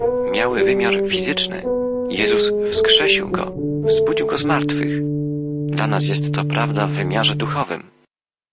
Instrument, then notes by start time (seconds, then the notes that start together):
tuba
0.00 B3
0.57 G3
1.11 F#3
1.63 B3
2.18 G#3
2.74 A3
3.00 G3
3.30 F#3
3.55 D3
3.82 A3
4.37 D3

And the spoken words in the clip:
miały wymiar fizyczny. Jezus wskrzesił go, wzbudził go z martwych. Dla nas jest to prawda w wymiarze duchowym.